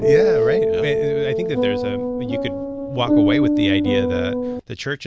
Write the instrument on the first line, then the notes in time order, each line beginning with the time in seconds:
tuba
0.00 A3
1.54 B3
2.28 C#4
3.07 D4
3.85 B3